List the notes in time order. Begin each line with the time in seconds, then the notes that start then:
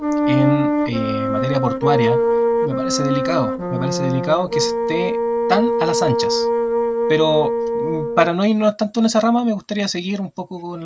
0.00 D4
0.91 C4
1.80 A#3
2.69 C4
3.58 F3
4.49 A#3